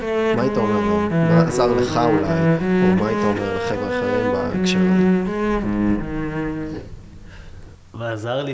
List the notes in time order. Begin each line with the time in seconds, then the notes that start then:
0.00 A3
0.39 G#3
1.10 E3
1.49 B2
1.88 D#3
2.26 E3
2.60 F#3
2.99 G#3
3.38 A#3
3.74 B3
4.52 F#3
5.26 G#3
5.62 G#2
5.99 D#3